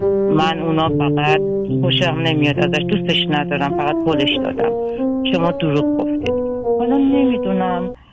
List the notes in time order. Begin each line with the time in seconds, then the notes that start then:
0.00 G3
0.40 F#3
0.86 D3
1.25 G3
1.67 C3
2.55 F3
3.69 F4
3.89 E4
4.10 D4
4.33 C4
4.57 A#3
4.97 C4
5.40 C#4
5.78 D4
6.23 B3
6.63 A#3
7.10 B3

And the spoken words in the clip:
من اونا فقط خوشم نمیاد ازش دوستش ندارم فقط هلش دادم. شما دروغ گفتید. حالا نمی‌دونم.